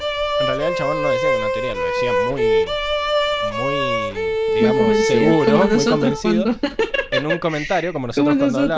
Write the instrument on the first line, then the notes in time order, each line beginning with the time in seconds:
violin
0.00 D5
0.59 C5
1.73 B4
2.37 A4
2.66 D5
3.51 C#5
4.14 A4